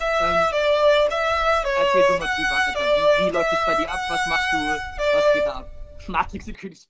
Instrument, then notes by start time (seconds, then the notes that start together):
violin
0.00 E5
0.52 D5
1.10 E5
1.64 C#5
2.21 F#5
2.74 D5
3.33 E5
3.87 F#5
4.98 D5